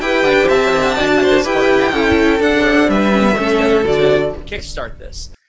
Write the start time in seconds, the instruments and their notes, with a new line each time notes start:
0.00 cello E4, viola G4, violin B4 G5
0.24 cello D4
0.48 cello C4, violin E5 A5
0.95 cello D4, viola F#4, violin D5
1.23 violin C5
1.43 cello E4, viola G4, violin B4 G5
1.92 cello C#4, viola E4, violin A4
2.39 cello D4, viola D4, violin F#5
2.88 cello G3, violin B4 E5
3.12 viola C#4
3.20 viola B3
3.36 cello A3, viola C#4, violin A4
3.84 cello D3, viola F#4, violin D5